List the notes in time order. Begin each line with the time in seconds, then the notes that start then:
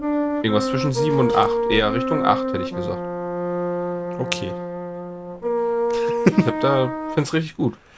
0.00 D4
0.47 C4
0.94 A#3
1.82 C4
2.70 F3
5.41 A#3
6.29 D#4